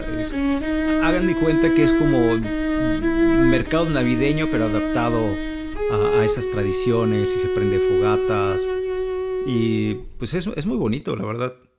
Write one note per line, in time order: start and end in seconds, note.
0.00 0.30 D#4
0.31 0.61 C#4
0.61 1.20 D#4
1.20 2.41 E4
2.43 3.01 D#4
3.01 3.62 E4
3.66 5.75 D#4
5.75 6.36 G#4
6.37 10.01 F#4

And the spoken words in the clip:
Es, hagan de cuenta que es como mercado navideño pero adaptado a, esas tradiciones y se prende fogatas. Y pues es, es muy bonito, la verdad.